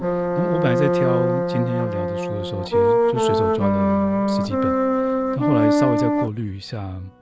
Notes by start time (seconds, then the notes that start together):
0.00 F3
2.70 A#3
3.13 A3
3.58 G3
4.49 C4
5.38 D4